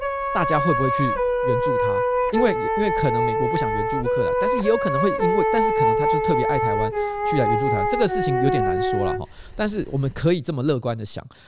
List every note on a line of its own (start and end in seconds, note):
0.00 1.15 C#5
1.15 2.31 B4
2.32 4.03 A4
4.03 4.61 B4
4.62 5.19 C#5
5.19 6.91 A4
6.91 8.06 G#4
8.06 9.21 F#4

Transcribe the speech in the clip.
大家会不会去援助他。因为因为可能美国不想援助乌克兰，但是也有可能会因为，但是可能他就是特别爱台湾，去来援助台湾，这个事情有点难说了哈。但是我们可以这么乐观的想，